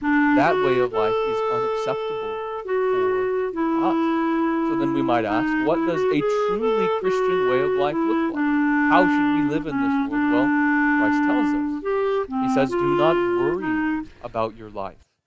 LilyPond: \new Staff \with { instrumentName = "clarinet" } { \time 4/4 \tempo 4 = 137 d'4 fis'4 a'2~ | a'2 fis'2 | e'1 | dis'4 e'8 fis'8 gis'4 a'4 |
fis'2 e'4 d'4~ | d'2 cis'4 d'4~ | d'2. g'4 | c'4 f'2 dis'4 | }